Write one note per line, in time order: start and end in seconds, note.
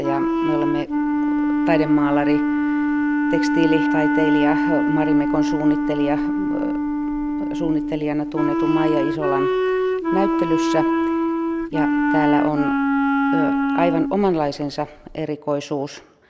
0.00 0.83 E4
0.87 8.33 D4
8.33 9.17 E4
9.19 10.01 F#4
10.01 11.67 E4
11.70 12.51 D4
12.51 14.18 C#4